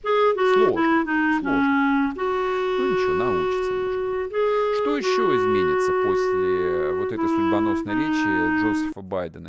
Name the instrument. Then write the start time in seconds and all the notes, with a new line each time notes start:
clarinet
0.03 G#4
0.35 F#4
0.73 E4
1.05 D#4
1.41 C#4
2.15 F#4
4.30 G#4
4.99 F#4
7.14 E4
7.84 D#4